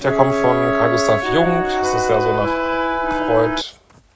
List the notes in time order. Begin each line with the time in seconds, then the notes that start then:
0.00 C#4 G#4 C#5 E5
1.21 D#4 F#4 F#5
1.82 B4
2.40 E4 G#5
3.01 D#4